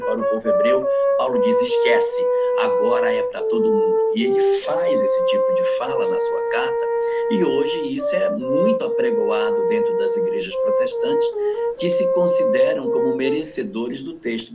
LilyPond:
\new Staff \with { instrumentName = "horn" } { \time 4/4 \tempo 4 = 143 b'8 cis''8 d''4 cis''4 b'4 | ais'4 b'2. | a'2 g'4 c''4~ | c''2 ais'2~ |
ais'2. d''4 | c''4 ais'2.~ | ais'4 c''4 ais'4 gis'8 ais'8 | c''2~ c''8 ais'4 a'8 | }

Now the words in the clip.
para o povo hebreu, Paulo diz: esquece, agora é para todo mundo. E ele faz esse tipo de fala na sua carta, e hoje isso é muito apregoado dentro das igrejas protestantes, que se consideram como merecedores do texto